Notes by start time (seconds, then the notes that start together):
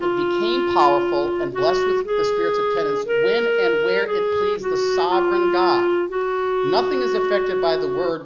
0.00 F4
1.52 F#4
2.04 G#4
3.05 A#4
4.06 G#4
4.60 F#4
5.08 F4
6.08 F#4